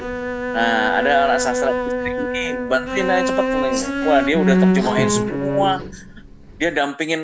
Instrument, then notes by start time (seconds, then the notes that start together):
cello
0.00 B3
2.87 C4
3.83 C#4
4.34 F#3
4.80 G#3
5.30 C#3